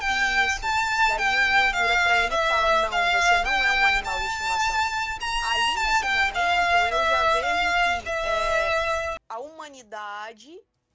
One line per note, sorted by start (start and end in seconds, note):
0.00 0.57 G5
0.62 1.18 A5
1.18 1.72 G5
1.72 2.29 F5
2.30 2.87 E5
2.91 3.44 F5
3.44 4.01 G5
4.04 5.18 A5
5.20 5.76 A#5
5.76 6.02 A5
6.02 6.31 G5
6.34 6.91 F5
6.91 7.42 E5
7.42 7.99 F5
8.05 9.17 E5